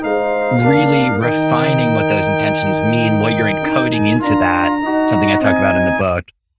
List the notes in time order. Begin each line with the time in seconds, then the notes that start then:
0.00 G#3 D#4 C5 F5
0.61 A#3 D4 A#4
1.20 D#3 D#4 G5
3.62 D#4
3.91 G#5
4.19 D4 F4 A#5
4.82 D#4 F#4 D#5
5.40 C4 D#4 G#5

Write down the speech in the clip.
really refining what those intentions mean, what you're encoding into that, something I talk about in the book,